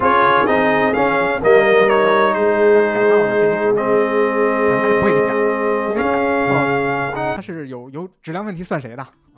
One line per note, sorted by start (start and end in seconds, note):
0.00 0.45 C#4
0.00 0.46 F4
0.00 1.41 G#4
0.00 0.46 C#5
0.46 0.95 C4
0.46 0.93 D#4
0.46 0.93 D#5
0.93 1.40 C#4
0.93 1.43 C#4
0.93 1.40 F5
1.41 2.34 G3
1.41 1.88 A#3
1.41 2.34 A#4
1.41 1.89 D#5
1.88 3.76 D#4
1.88 2.33 C#5
2.33 5.98 G#3
2.33 7.37 G#4
2.33 3.74 C5
3.75 5.94 C4
3.75 5.98 D#5
5.94 7.11 C#4
5.94 7.15 F5
6.00 6.46 C#4
6.46 7.37 C#3
7.15 7.37 D#4
7.15 7.37 F#5